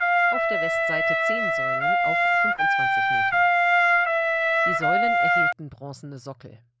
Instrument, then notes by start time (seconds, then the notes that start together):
trumpet
0.00 F5
0.34 E5
1.80 F5
2.57 G5
3.32 F5
4.05 E5
4.81 F5